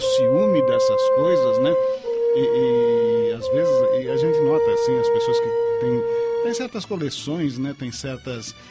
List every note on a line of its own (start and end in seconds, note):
0.00 2.02 C5
2.04 3.39 A#4
3.40 4.04 C5
4.04 6.70 A#4